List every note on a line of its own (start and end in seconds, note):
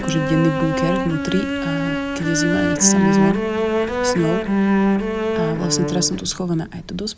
0.00 1.10 C4
1.10 2.21 C#4
2.22 2.78 D4
2.79 3.34 G3
3.34 3.88 A3
3.88 4.16 B3
4.18 4.45 A3
4.46 4.99 G3
4.99 5.55 A3
5.56 6.11 D3